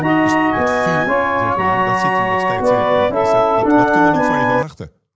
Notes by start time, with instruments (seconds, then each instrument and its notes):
0.00 tuba D#4, trombone F#4, saxophone D#5, clarinet A#5
0.51 tuba B3, clarinet G#5
1.06 tuba C#4, trombone F4, saxophone C#5
1.55 tuba F#3, trombone F#4, clarinet A#5
2.59 tuba B3, saxophone B4, clarinet D5
3.09 tuba C#4, trombone E4, saxophone A4, clarinet E5
3.64 trombone D4, tuba D4, clarinet F#5
4.13 tuba B3, saxophone B4, clarinet G#5